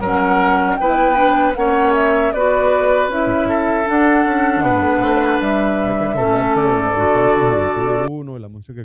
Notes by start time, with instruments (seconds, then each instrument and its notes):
0.00 bassoon F#3, clarinet C#4, oboe A#4, flute F#5
0.75 bassoon B3, clarinet E4, oboe B4, flute G5
1.14 clarinet D4
1.54 bassoon A#3, clarinet C#4, oboe C#5, flute F#5
1.94 flute E5
2.32 bassoon B3, clarinet F#4, oboe B4, flute D5
3.07 bassoon C#4, clarinet E4, flute E5
3.48 oboe A4
3.84 clarinet D4, bassoon D4, flute F#5
4.25 bassoon C#4
4.61 bassoon B3, oboe B4
5.00 bassoon A3
5.40 bassoon G3, flute E5
6.16 bassoon A3, clarinet C#4, oboe A4
6.55 flute D5
6.92 bassoon D3, clarinet F#4